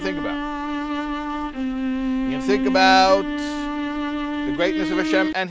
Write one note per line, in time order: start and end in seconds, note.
0.00 1.52 D4
1.53 3.05 C4
3.07 4.58 D4
4.58 5.33 D#4